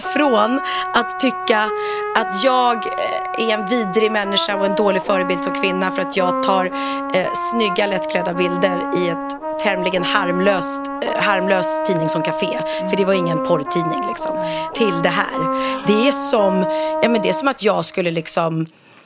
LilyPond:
\new Staff \with { instrumentName = "trombone" } { \time 4/4 \tempo 4 = 110 fis'2. gis'4 | fis'2.~ fis'8. e'16~ | e'16 dis'4 cis'2 c'8.~ | c'16 cis'4 f'4 dis'4 cis'8.~ |
cis'4~ cis'16 dis'4 cis'4.~ cis'16~ | cis'16 dis'2.~ dis'8. | c'4 f'4 dis'4 cis'4 | c'4 cis'4 dis'2 | }